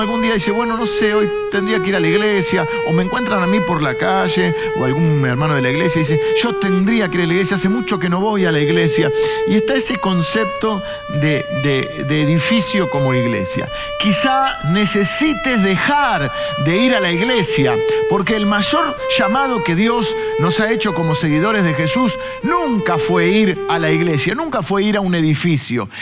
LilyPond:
\new Staff \with { instrumentName = "violin" } { \time 4/4 \tempo 4 = 79 b'8 ais'8 gis'4 fis'8 gis'8 ais'4 | b'4 a'2 b'4 | a'8 g'8 fis'2 a'4~ | a'4 cis''4 d''2 |
c''2 d''4 e''4~ | e''4 d''4 c''8 ais'8 a'4 | d''4 c''8 ais'8 a'4. b'8 | c''4. ais'8 a'4 g'4 | }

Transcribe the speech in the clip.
algún día dice, bueno, no sé, hoy tendría que ir a la iglesia, o me encuentran a mí por la calle, o algún hermano de la iglesia dice, yo tendría que ir a la iglesia, hace mucho que no voy a la iglesia. Y está ese concepto de, de edificio como iglesia. Quizá necesites dejar de ir a la iglesia, porque el mayor llamado que Dios nos ha hecho como seguidores de Jesús nunca fue ir a la iglesia, nunca fue ir a un edificio.